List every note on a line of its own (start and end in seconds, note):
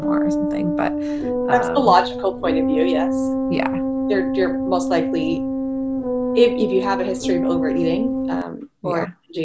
0.00 1.20 D4
1.22 2.42 B3
2.43 6.01 C4
6.01 7.21 B3
7.22 8.42 C4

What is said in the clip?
more or something but um, that's the um, logical point of view yes yeah you're, you're most likely if, if you have a history of overeating um, or yeah.